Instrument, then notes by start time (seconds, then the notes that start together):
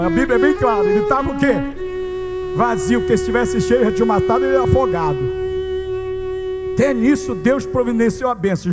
viola
0.00 E4
0.29 F#4
0.55 G#4
1.16 C#4
1.76 F#4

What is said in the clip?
A Bíblia é bem clara, ele estava o quê? Vazio, se estivesse cheio, já tinha matado ele afogado. Até nisso Deus providenciou a benção.